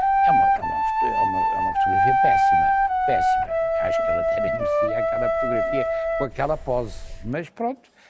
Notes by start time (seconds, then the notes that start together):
0.00 G5
0.60 A5
1.73 G5
2.87 F#5
3.46 E5
4.59 D5
4.87 E5